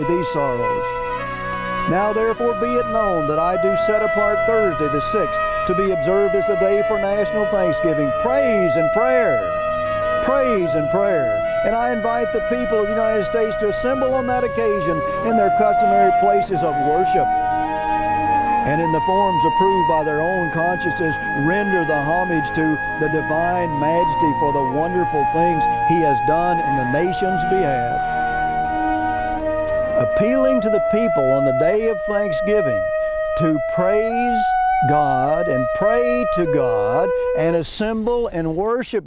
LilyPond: \new Staff \with { instrumentName = "flute" } { \time 4/4 \tempo 4 = 51 b'4 cis''4 dis''4 e''4 | dis''4 e''4 dis''4 e''4 | dis''4 e''4 dis''2 | cis''4 f''4 fis''4 gis''4 |
ais''4 gis''2. | ais''4 gis''2 fis''4~ | fis''4 dis''4 e''4 dis''4~ | dis''8 e''8 fis''4 dis''4 b'4 | }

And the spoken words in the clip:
these sorrows. Now therefore be it known that I do set apart Thursday the 6th to be observed as a day for national thanksgiving, praise and prayer. Praise and prayer. And I invite the people of the United States to assemble on that occasion in their customary places of worship and in the forms approved by their own consciences, render the homage to the divine majesty for the wonderful things he has done in the nation's behalf. Appealing to the people on the day of thanksgiving to praise God and pray to God and assemble and worship